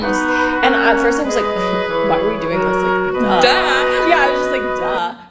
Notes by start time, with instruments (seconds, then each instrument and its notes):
0.00 bassoon B3, clarinet D#4, oboe F#4, flute B4
0.61 bassoon A#3, clarinet C#4, flute C#5
1.23 bassoon G#3, clarinet G#4, oboe B4, flute D#5
1.54 bassoon F#3
1.88 bassoon E3, flute C#5
2.51 bassoon F#3, clarinet F#4, oboe A#4
3.11 bassoon B2, oboe B4, flute D#5
3.77 bassoon B3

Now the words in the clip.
house? And at first I was like, why are we doing this? Like, duh. Duh. Yeah, I was just like, duh.